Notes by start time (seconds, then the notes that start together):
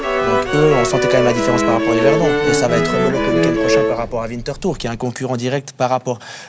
0.00 B3 G4 C#5 E5
0.20 B4
0.44 A#3 F#4 C#5 F#5
0.70 E5
0.90 B3 B4 D5
1.14 A3
1.34 G#3 E4 E5
1.77 A3 A4 C#5
2.20 D3 D4 F#5
2.44 C#4
2.66 E3 B3 G#4 E5
2.90 F#3 A4
3.11 G#3 E4 B4 D5
3.32 E3 G#4
3.54 A3 A4 C#5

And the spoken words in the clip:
Donc eux, on sentait quand même la différence par rapport à Yverdon. Et ça va être rebelote le week-end prochain par rapport à Winterthur, qui est un concurrent direct par rapport...